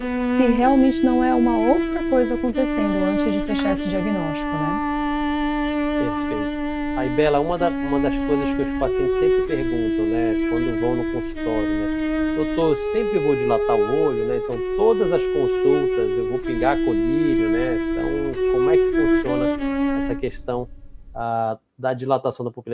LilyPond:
\new Staff \with { instrumentName = "viola" } { \time 4/4 \tempo 4 = 95 b4 e'2. | d'4. cis'8 d'2~ | d'1 | cis'2 fis'4 e'4~ |
e'2 dis'2 | gis'2. fis'4~ | fis'2 e'2~ | e'4 fis'4 e'8 d'8 cis'4 | }